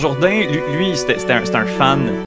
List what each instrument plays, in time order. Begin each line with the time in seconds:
0.00 cello B3, viola F#4, violin B4 D5
1.14 cello F#3, violin A4
1.72 viola E4